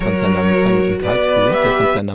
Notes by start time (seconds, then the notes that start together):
0.00 F#3 F#4 A#4 C#5
1.01 B3 B4 D5
1.49 G4 E5